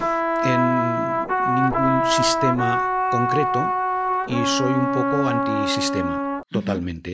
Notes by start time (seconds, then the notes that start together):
0.00 E4
1.28 F#4
1.73 E4
2.58 F#4
4.30 C#4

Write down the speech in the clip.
en ningún sistema concreto y soy un poco antisistema. Totalmente.